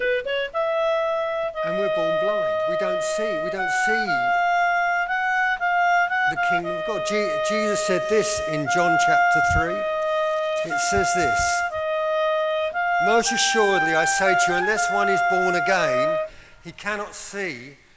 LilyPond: \new Staff \with { instrumentName = "clarinet" } { \time 4/4 \tempo 4 = 118 b'8 cis''8 e''2 dis''4~ | dis''2. fis''4 | f''2 fis''4 f''4 | fis''8 f''8 dis''2.~ |
dis''4 f''2 dis''4~ | dis''4 f''2 dis''4~ | dis''4 f''4 g''2 | f''8 g''16 gis''16 f''2 dis''4 | }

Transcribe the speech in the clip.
And we're born blind. We don't see. We don't see the kingdom of God. Jesus said this in John chapter 3. It says this Most assuredly, I say to you, unless one is born again, he cannot see